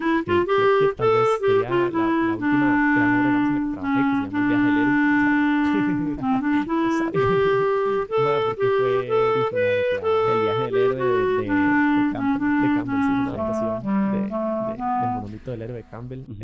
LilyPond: \new Staff \with { instrumentName = "clarinet" } { \time 4/4 \tempo 4 = 126 e'8 f'8 g'4 a'4 g'8 f'8 | e'4 d'2. | cis'4 d'2.~ | d'4 c'8 d'8 e'4 g'4~ |
g'4 a'4 g'4 a'4 | b'4 a'4. g'8 fis'4 | d'4. cis'8 d'4 cis'4 | a4 g4 a4 b4 | }